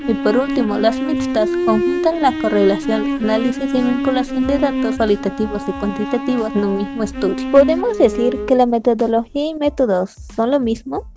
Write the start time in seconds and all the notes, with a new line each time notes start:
0.00 C#4
0.67 C4
1.37 F4
2.14 D#4
2.82 C#4
3.20 C4
3.53 C#4
4.27 C4
4.97 C#4
7.13 C4
7.84 G#3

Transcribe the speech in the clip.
Y por último, las mixtas conjuntan la correlación, análisis y vinculación de datos cualitativos y cuantitativos en un mismo estudio. ¿Podemos decir que la metodología y métodos son lo mismo?